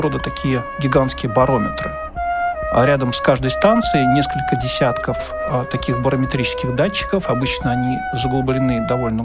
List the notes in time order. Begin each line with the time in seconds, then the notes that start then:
0.00 C#5
1.25 D#5
2.14 F5
2.54 D#5
2.96 C#5
3.41 D#5
3.82 F5
4.23 F#5
4.62 D#5
5.05 E5
5.29 D#5
5.50 C#5
6.34 B4
6.75 C#5
7.20 D#5
7.41 B4
7.60 F#5
8.46 E5